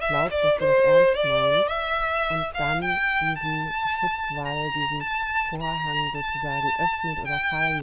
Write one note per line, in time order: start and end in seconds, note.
0.00 0.28 E5
0.30 0.58 D5
0.60 1.14 C5
1.14 1.68 D5
1.68 2.51 E5
2.54 2.81 F5
2.81 3.35 G5
3.35 4.44 A5
4.44 5.00 A#5
5.00 5.55 A5
5.60 6.14 A#5
6.14 7.24 A5
7.24 7.80 G5